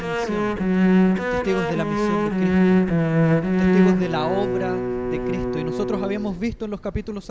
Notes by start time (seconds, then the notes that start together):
0.00 A#3
0.27 G#3
0.59 F#3
1.18 B3
1.45 A#3
1.73 G#3
2.30 F#3
2.89 E3
3.42 F#3
4.00 B2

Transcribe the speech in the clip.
misión, testigos de la misión de Cristo, testigos de la obra de Cristo. Y nosotros habíamos visto en los capítulos